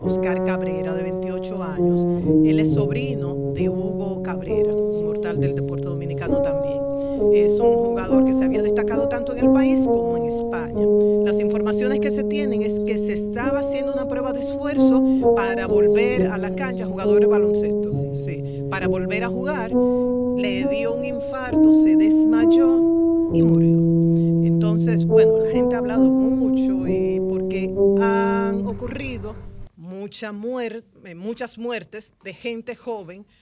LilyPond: \new Staff \with { instrumentName = "tuba" } { \time 4/4 \tempo 4 = 67 fis2 f8 dis8 cis4 | fis4 gis4 cis4 cis'4 | gis8 ais8 c'8 gis8 cis'8 c'8 ais4 | gis2. cis'4~ |
cis'8 c'8 ais8 gis8 fis4 gis4 | cis4 fis4 b4 cis'4 | dis'4 e'4 e2 | a8 b8 c'4 fis4 g4 | }